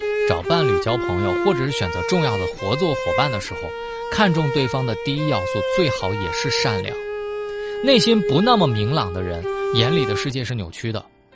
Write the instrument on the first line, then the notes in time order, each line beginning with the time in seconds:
violin
0.00 G#4
0.44 G4
0.86 F4
1.67 A#4
2.57 C5
3.46 A#4
5.16 C5
5.98 A#4
6.85 G#4
9.42 G4